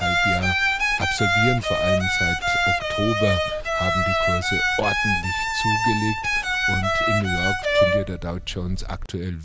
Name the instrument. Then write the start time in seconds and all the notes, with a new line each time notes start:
violin
0.00 F5
0.42 G5
0.79 G#5
1.01 G5
1.18 F5
1.63 D#5
2.00 F#5
2.41 F5
2.79 D#5
3.65 E5
4.41 F#5
4.83 G#5
5.23 A5
6.23 G#5
6.43 F#5
6.83 E5
7.24 F#5
7.63 D5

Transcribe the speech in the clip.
Halbjahr absolvieren. Vor allem seit Oktober haben die Kurse ordentlich zugelegt und in New York tendiert der Dow Jones aktuell